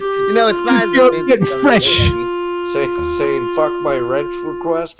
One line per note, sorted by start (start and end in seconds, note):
0.00 0.47 G4
0.47 1.37 F4
1.37 1.84 G4
1.84 4.86 F4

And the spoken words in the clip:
You know, it's not as Girl's offensive getting as fresh. may be. Say, uh. saying fuck my wrench request?